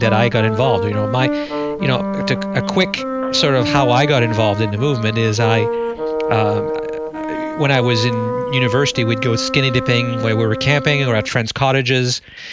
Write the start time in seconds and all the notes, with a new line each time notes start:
0.00 G3
0.32 A3
0.61 A#3
0.90 C4
1.18 D4
1.47 D3
1.77 G3
2.95 C4
3.55 D4
4.14 D#4
4.75 G#3
5.36 A#3
5.95 D#3
7.12 D#4
7.72 B3
8.93 C4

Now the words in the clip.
that I got involved. You know, my, you know, to, a quick sort of how I got involved in the movement is I, um, when I was in university, we'd go skinny dipping where we were camping or at friends' cottages.